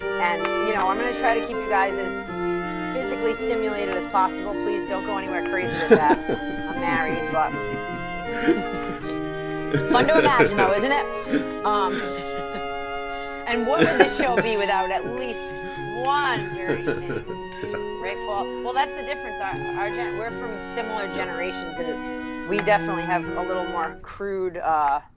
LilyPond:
<<
  \new Staff \with { instrumentName = "violin" } { \time 4/4 \tempo 4 = 80 d''4 dis''4 f''2~ | f''2 ais''4 gis''4 | g''2 f''2 | dis''1 |
f''2 fis''4 a''4 | gis''2. ais''4~ | ais''4 gis''2 fis''4~ | fis''2 gis''4 fis''4 | }
  \new Staff \with { instrumentName = "trumpet" } { \time 4/4 ais'8 a'8 g'4 c''8 ais'8 a'4 | ais'1~ | ais'4 c''2 ais'8 gis'8 | g'4 ais'4 c''8 cis''8 gis'4~ |
gis'2 a'8 b'8 cis''4~ | cis''1~ | cis''2~ cis''8 b'8 ais'4~ | ais'4 b'2 ais'4 | }
  \new Staff \with { instrumentName = "viola" } { \time 4/4 g'8 f'8 dis'8 d'8 c'4 f'8 dis'8 | d'8 c'8 d'8 dis'8 f'8 dis'8 f'8 d'8 | dis'2. d'4 | dis'2 gis'4 dis'8 c'8 |
cis'2. fis'4~ | fis'4 f'2 fis'4~ | fis'2 f'4 cis'4~ | cis'4 dis'4 e'2 | }
  \new Staff \with { instrumentName = "tuba" } { \time 4/4 g4 c'8 ais8 a8 g8 f4 | g16 ais16 a8 ais8 c'8 d'8 c'8 d'8 ais8 | dis'8 d'8 c'8 ais8 gis8 f8 ais4 | dis4 g4 gis8 ais8 c'8 gis8 |
cis'2 a8 gis8 fis4 | cis'4 cis2 fis8 gis8 | ais8 b8 cis'4 cis4 fis4~ | fis4 b4 e4 fis4 | }
>>